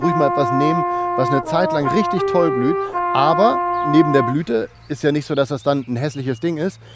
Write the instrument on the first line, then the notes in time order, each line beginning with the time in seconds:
trombone
0.00 F4
1.44 D#4
1.84 F4
2.17 G4
2.92 F4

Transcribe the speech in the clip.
Ruhig mal etwas nehmen, was eine Zeit lang richtig toll blüht. Aber neben der Blüte ist ja nicht so, dass das dann ein hässliches Ding ist.